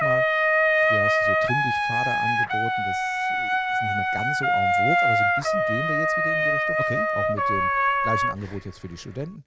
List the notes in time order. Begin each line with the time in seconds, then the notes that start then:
0.00 D#5
1.47 G#5
2.49 F#5
4.42 F5
5.44 D#5
7.37 C#5